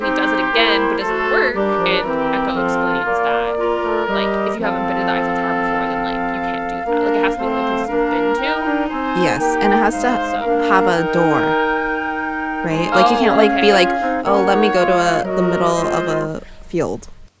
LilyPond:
<<
  \new Staff \with { instrumentName = "flute" } { \time 4/4 \tempo 4 = 118 c''2. ais'4~ | ais'4 a'4 d''2 | dis''4 f''2.~ | f''1~ |
f''8 g''4 gis''4 g''4 f''8~ | f''4. g''2~ g''8~ | g''4 gis''4 f''2 | fis''4 f''4 dis''2 | }
  \new Staff \with { instrumentName = "oboe" } { \time 4/4 g'2 a'4 d'4 | g'4 f'2 ais'4~ | ais'4 a'2.~ | a'4. ais'4 c''4 ais'8~ |
ais'4. c''4 g'4 c''8~ | c''8 ais'2.~ ais'8~ | ais'4 c''4 gis'2 | cis''2 ais'4 c''4 | }
  \new Staff \with { instrumentName = "clarinet" } { \time 4/4 dis'4 e'4 fis'4 g'4 | c'2 ais4 f'4 | g'4 c'2.~ | c'4. d'4 c'4 d'8~ |
d'8 dis'2.~ dis'8~ | dis'8 d'4 dis'2~ dis'8~ | dis'2 cis'4 f'8 dis'8 | cis'8 dis'8 f'4 fis'4 f'4 | }
  \new Staff \with { instrumentName = "bassoon" } { \time 4/4 c'4 ais4 a4 g8 f8 | e4 f4 ais4. a8 | g4 f2.~ | f4. ais4 a4 ais8~ |
ais8 dis'8 d'8 c'4 ais4 gis8~ | gis8 ais4 dis2~ dis8~ | dis4 gis4 cis4 cis'8 c'8 | ais4 gis4 fis4 gis4 | }
>>